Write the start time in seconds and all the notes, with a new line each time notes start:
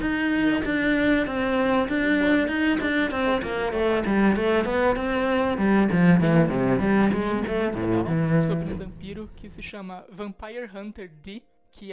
0.00 D#4
0.64 D4
1.26 C4
1.88 D4
2.47 D#4
2.80 D4
3.10 C4
3.42 A#3
3.72 A3
4.06 G3
4.36 A3
4.65 B3
4.96 C4
5.57 G3
5.91 F3
6.20 E3
6.48 C3
6.79 G3
7.12 G#3
7.47 A3
7.74 A2
8.06 E3